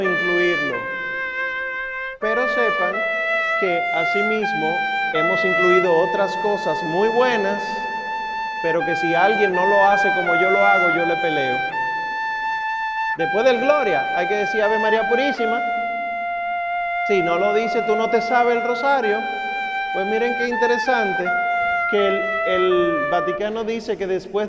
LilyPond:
\new Staff \with { instrumentName = "trumpet" } { \time 4/4 \tempo 4 = 82 d''4 c''2 d''4 | e''4 f''4 g''4 e''4 | a''1 | g''4 a''8 g''8 f''4 g''4 |
a''2 g''2 | a''8 g''8 f''2.~ | f''2 g''2 | a''8 g''8 f''4 e''4 d''4 | }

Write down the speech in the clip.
incluirlo, pero sepan que asimismo hemos incluido otras cosas muy buenas, pero que si alguien no lo hace como yo lo hago, yo le peleo. Después del Gloria, hay que decir Ave María Purísima. Si no lo dice, tú no te sabes el rosario. Pues miren qué interesante que el, Vaticano dice que después